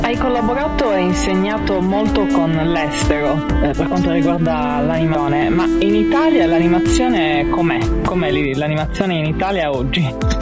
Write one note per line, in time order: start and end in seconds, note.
0.00 1.88 D4
1.90 2.48 C#4
2.48 3.73 D4
3.74 4.37 C#4
4.39 4.99 B3
4.99 8.11 E4
8.11 8.42 F#4